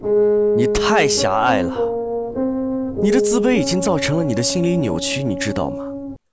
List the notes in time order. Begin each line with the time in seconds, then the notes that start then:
0.02 G#3
1.16 C#4
1.46 C4
1.75 A#3
2.35 C4
2.96 G#3
3.53 C#4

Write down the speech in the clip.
你太狭隘了，你的自卑已经造成了你的心理扭曲，你知道吗？